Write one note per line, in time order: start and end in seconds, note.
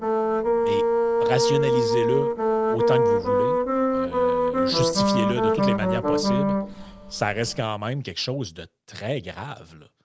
0.00 0.43 A3
0.43 2.36 A#3
2.37 2.77 A3
2.77 3.20 A#3
3.24 3.65 B3
3.65 4.08 C4
4.11 4.52 B3
4.52 4.71 C4
4.71 4.92 E3
4.94 5.34 G3
5.34 5.56 A3
5.56 5.78 G3
5.80 6.01 F#3
6.02 6.21 D3
6.21 6.64 G3